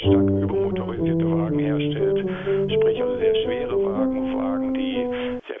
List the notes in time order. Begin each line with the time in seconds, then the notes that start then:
0.02 G2
0.50 G3
0.70 F#3
0.98 E3
1.47 D3
1.98 G3
2.22 F#3
2.44 G3
2.69 A3
2.96 B3
3.19 A3
3.44 B3
3.69 G3
3.95 C4
4.92 B3